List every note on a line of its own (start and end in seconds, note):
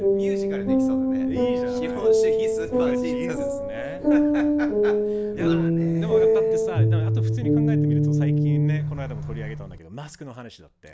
0.00 0.66 G3
0.66 1.33 C4
1.35 2.01 B3
2.01 2.68 A3
2.71 3.34 B3
3.34 4.01 C#4
4.04 4.69 D4
4.69 5.37 G#3
5.40 6.07 E3
6.08 6.75 A3
6.75 7.42 A2
7.42 8.76 D3